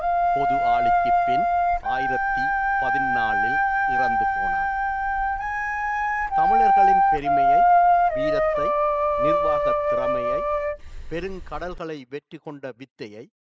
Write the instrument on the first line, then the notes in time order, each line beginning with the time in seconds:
flute
0.00 F5
1.82 G5
5.38 G#5
6.29 G5
7.23 F5
8.09 D#5
8.54 D5